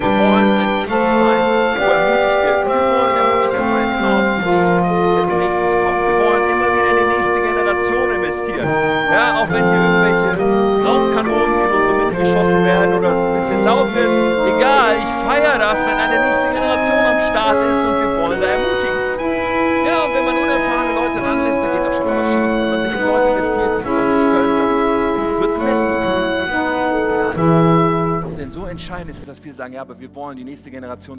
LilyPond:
<<
  \new Staff \with { instrumentName = "oboe" } { \time 4/4 \tempo 4 = 68 g''4 f''2 e''4 | f''4. dis''8 d''2~ | d''4.~ d''16 g''4 f''4 dis''16~ | dis''8. d''4 c''4 f''4~ f''16~ |
f''4.~ f''16 g''4 gis''4 e''16~ | e''8. fis''4 gis''2~ gis''16~ | gis''4 fis''2 e''4~ | e''4 fis''2 e''4 | }
  \new Staff \with { instrumentName = "horn" } { \time 4/4 b'4 c''4 d''4 c''4~ | c''4 ais'8 a'8 ais'2~ | ais'2~ ais'8. a'4 g'16~ | g'8. f'8 g'8 a'4. ais'8 c''16~ |
c''8. ais'4 b'8 cis''8 dis''4 cis''16~ | cis''8. b'2.~ b'16 | cis''2 b'8 a'8 gis'4~ | gis'4 cis''4 b'8 a'8 gis'4 | }
  \new Staff \with { instrumentName = "saxophone" } { \time 4/4 d'4 a'4 g'2 | c'4 f'2.~ | f'4.~ f'16 dis'8 d'8 c'4 ais16~ | ais16 c'8 d'8 dis'8 f'4 c'4 f'16~ |
f'16 dis'8 cis'4 dis'2 gis'16~ | gis'8. fis'4 e'2~ e'16~ | e'2 dis'4 e'4~ | e'2 dis'4 e'4 | }
  \new Staff \with { instrumentName = "double bass" } { \time 4/4 g4 a4 b4 c'8 ais8 | a8 g8 f4 ais2~ | ais4.~ ais16 dis4 f4 g16~ | g16 a8 ais4 f4. g8 a16~ |
a8. ais4 b4 c'4 cis'16~ | cis'8. dis'4 e'4. dis'8. | cis'8 b8 a4 b4 cis'4~ | cis'8 gis8 a8 fis8 b4 e4 | }
>>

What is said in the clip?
Wir wollen eine Kirche sein, wo ermutigt wird. Und wir wollen ermutiger sein, immer auch für die, die als nächstes kommen. Wir wollen immer wieder in die nächste Generation investieren. Ja, auch wenn hier irgendwelche Rauchkanonen in unsere Mitte geschossen werden oder es ein bisschen laut wird. Egal, ich feiere das, wenn eine nächste Generation am Start ist und wir wollen da ermutigen. Ja, und wenn man unerfahrene Leute ranlässt, dann geht auch schon mal was schief. Wenn man sich in Leute investiert, die es noch nicht können, dann wird es messy. Egal. Denn so entscheidend ist es, dass wir sagen, ja, aber wir wollen die nächste Generation